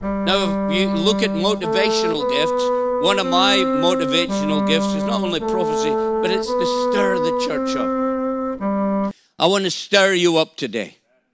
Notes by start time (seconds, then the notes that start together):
0.01 G3
1.61 A3
2.17 B3
3.21 C4
4.27 G3
5.39 A3
6.45 B3
7.50 C4
8.59 G3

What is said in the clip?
Now, if you look at motivational gifts, one of my motivational gifts is not only prophecy, but it's to stir the church up. I want to stir you up today.